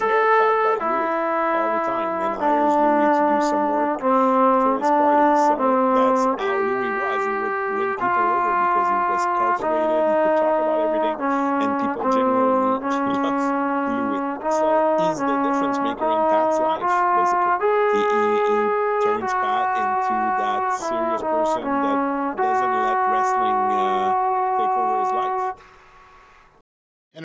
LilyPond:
\new Staff \with { instrumentName = "trombone" } { \time 4/4 \tempo 4 = 75 a'4 e'2 d'4~ | d'4 c'4 d'4 c'4 | g'2 f'2 | dis'2 cis'4 c'4 |
cis'2 dis'4 cis'4 | dis'4 f'4 gis'2 | fis'2 e'8 dis'8 cis'4 | fis'1 | }